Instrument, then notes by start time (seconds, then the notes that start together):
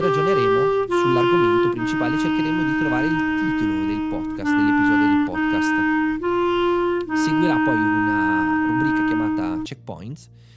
clarinet
0.00 G4
0.88 F4
1.75 D#4
4.41 D4
5.31 D#4
6.19 F4
7.05 D#4